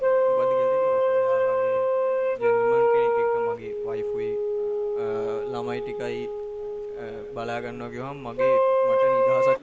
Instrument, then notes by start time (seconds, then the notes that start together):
saxophone
0.00 C5
2.38 A#4
3.57 G#4
8.37 C5